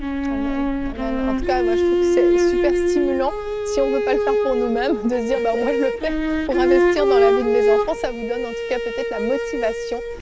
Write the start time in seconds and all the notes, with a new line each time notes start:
0.00 C#4
0.96 C4
1.42 F4
3.26 G#4
5.12 A#4
6.01 D#4
6.52 F4
6.96 G4
7.41 G#4
7.88 A#4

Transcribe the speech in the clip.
Amen, amen. En tout cas, moi, je trouve que c'est super stimulant, si on veut pas le faire pour nous-mêmes, de se dire, bah, moi, je le fais pour investir dans la vie de mes enfants. Ça vous donne, en tout cas, peut-être la motivation